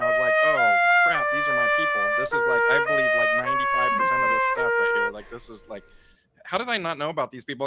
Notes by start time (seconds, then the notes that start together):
0.00 D#5
0.56 F5
1.14 D5
2.31 A#4
2.85 D#5
3.44 C#5
3.98 C5
4.56 A#4